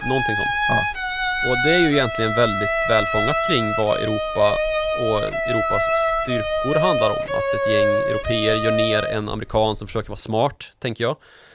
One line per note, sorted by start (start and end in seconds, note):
0.00 0.94 G#5
0.94 1.91 F#5
1.91 3.85 E5
3.85 5.30 D#5
5.31 6.27 E5
6.27 7.24 D#5
7.27 8.23 C#5
8.23 9.20 D#5